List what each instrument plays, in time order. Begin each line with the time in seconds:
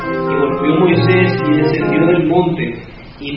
0.00 tuba E3, trombone C4, trumpet C5
0.07 horn G4
0.26 trumpet A#4
0.47 tuba F3, horn F4, trumpet G#4
0.90 tuba A#2, trombone C#4, trumpet G4
1.35 tuba C3, trombone C4, horn E4
1.59 trombone A#3
1.78 tuba F3, trombone G#3, horn C4, trumpet F4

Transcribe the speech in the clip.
Y volvió Moisés y descendió del monte y